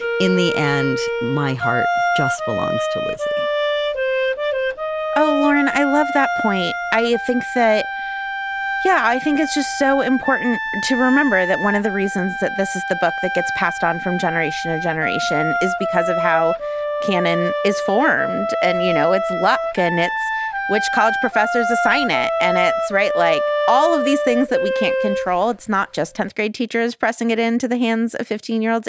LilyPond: \new Staff \with { instrumentName = "clarinet" } { \time 4/4 \tempo 4 = 76 ais'2 f''4 dis''4 | d''4 c''8 d''16 c''16 dis''4 f''4~ | f''4 g''2.~ | g''4 a''2 g''4~ |
g''2. f''4 | e''4 d''2 e''4~ | e''4 a''4 g''4 f''4 | e''4 d''2 c''4 | }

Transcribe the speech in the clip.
in the end, my heart just belongs to Lizzie. Oh, Lauren, I love that point. I think that, yeah, I think it's just so important to remember that one of the reasons that this is the book that gets passed on from generation to generation is because of how canon is formed and you know it's luck and it's which college professors assign it. And it's right like all of these things that we can't control. It's not just 10th grade teachers pressing it into the hands of 15 year olds